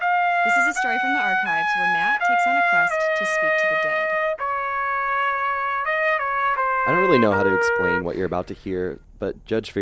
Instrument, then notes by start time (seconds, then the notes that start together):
trumpet
0.00 F5
0.75 F#5
1.45 G#5
2.20 F5
2.90 D#5
4.39 C#5
5.85 D#5
6.19 C#5
6.56 C5
7.31 A#4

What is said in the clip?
This is a story from the archives where Matt takes on a quest to speak to the dead. I don't really know how to explain what you're about to hear, but judge for